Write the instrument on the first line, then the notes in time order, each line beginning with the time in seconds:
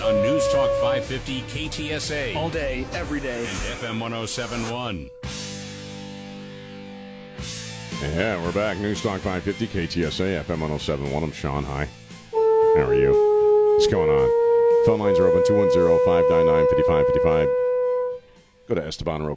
horn
0.00 C#5
1.06 B4
12.33 A4
12.85 G#4
13.93 A#4
15.01 B4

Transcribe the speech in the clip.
on News Talk 550 KTSA all day, every day. and FM 1071. Yeah, we're back. News Talk 550 KTSA FM 1071. I'm Sean. Hi. How are you? What's going on? Phone lines are open 210 599 5555. Go to Esteban real